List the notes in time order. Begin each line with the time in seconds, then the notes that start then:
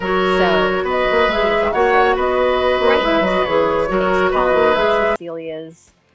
0.00 F#3 F#4 A#4 C#5
0.83 B3 B4
0.90 D#5
1.11 A#3
1.27 G#3 G#4 E5
1.72 A#3 F#4 C#5 F#5
2.15 B3 B4 D#5
2.80 A#3
3.00 G#3 E4 E5
3.20 F#3 F#4 D#5
3.45 E3 G#4 C#5
3.87 F#3 F#4 A#4
4.31 B3 B4 D#5
4.54 A#3
4.74 G#3 G#4 E5